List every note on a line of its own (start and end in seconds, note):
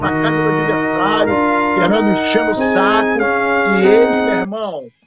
0.00 0.63 D#3
0.00 1.29 F#4
0.00 2.53 A#4
0.00 1.26 D#5
0.63 1.27 D#4
1.26 1.90 D4
1.26 1.91 F4
1.26 1.90 F5
1.90 2.54 D#4
1.90 3.18 D#4
1.90 2.55 F#5
2.56 3.17 C4
2.56 4.45 G#4
2.56 3.19 G#5
3.17 3.81 C#4
3.17 3.83 C#4
3.17 3.82 F5
3.82 4.45 C4
3.82 4.45 D#4
3.82 4.45 F#5